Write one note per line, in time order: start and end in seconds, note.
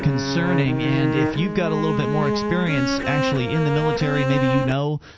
0.00 0.66 C#3
0.66 1.34 D#3
1.35 2.67 G#3
2.67 3.00 C#4
3.02 3.36 C4
3.36 4.00 A#3
4.00 4.67 C4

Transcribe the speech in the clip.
concerning. And if you've got a little bit more experience actually in the military, maybe you know